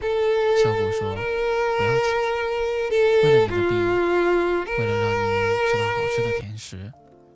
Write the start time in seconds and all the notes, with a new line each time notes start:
0.01 A4
1.15 A#4
2.90 A4
3.50 F4
4.65 A#4